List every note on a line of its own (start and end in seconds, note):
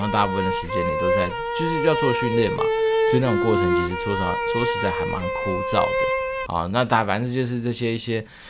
0.00 0.65 A#4
0.67 1.29 C5
1.29 2.57 A#4
2.57 3.21 A4
3.25 3.89 F4
3.89 5.18 A#4
5.20 6.46 C5